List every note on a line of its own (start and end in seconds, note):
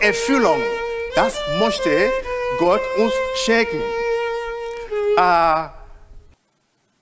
0.00 1.10 A#4
1.10 1.32 C5
1.33 1.77 D5
1.77 2.22 C5
2.23 2.67 B4
2.69 3.57 C5
3.57 4.88 A#4
4.88 5.32 G#4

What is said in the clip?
Erfüllung. Das möchte Gott uns schenken. Äh,